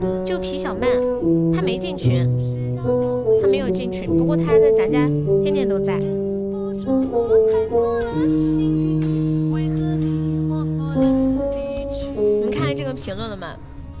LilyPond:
\new Staff \with { instrumentName = "tuba" } { \time 4/4 \tempo 4 = 148 fis2 b4 e4 | fis4 b,2 b4 | a8 g8 fis4 e4 a4 | d4 g2.~ |
g4 c'8 ais8 a4 ais4 | dis1~ | dis2. c'4 | cis'2 gis4 cis4 | }